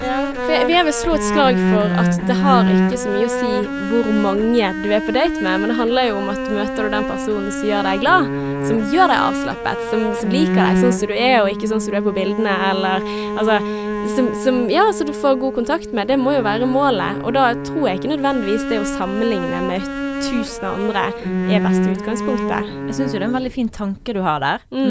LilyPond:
\new Staff \with { instrumentName = "cello" } { \time 4/4 \tempo 4 = 82 cis'8 b8 ais8 gis8 fis8 f8 fis4 | b4 cis'4 dis'2 | c'2 cis'4 cis4 | cis'4 ais4 fis4 gis4~ |
gis1~ | gis2 cis2~ | cis4 cis'4 c'4 cis'4 | ais4 fis4 gis4 cis4 | }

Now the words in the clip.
Ja, for jeg, jeg vil slå et slag for at det har ikke så mye å si hvor mange du er på date med, men det handler jo om at møter du den personen som gjør deg glad, som gjør deg avslappet, som, som liker deg sånn som du er, og ikke sånn som du er på bildene, eller altså som, som Ja, så du får god kontakt med, det må jo være målet. Og da tror jeg ikke nødvendigvis det å sammenligne med tusen andre er beste utgangspunktet. Jeg syns jo det er en veldig fin tanke du har der, mm.